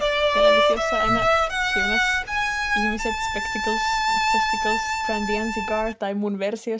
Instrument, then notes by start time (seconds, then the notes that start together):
violin
0.00 D5
0.76 E5
1.49 F#5
2.27 G#5
2.98 A5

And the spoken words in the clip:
televisiossa aina mm. siunas ihmiset spectacles, testicles, brandy and cigar, tai mun versio mm.